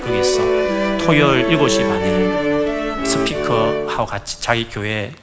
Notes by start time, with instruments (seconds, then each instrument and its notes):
0.00 cello B3, viola F#4, violin B4 D5
0.32 cello A3
0.67 cello G3, viola E4
1.03 cello E3
1.31 cello A3, violin A4 C#5
1.66 cello G3
1.98 cello F#3, viola D4, violin D5
2.34 cello D3
2.65 cello A3, violin E5
2.96 cello A2, viola C#4, violin G4
3.30 cello D3, viola A3, violin F#4 D5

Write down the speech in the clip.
거기서 토요일 7시 반에 스피커하고 같이 자기 교회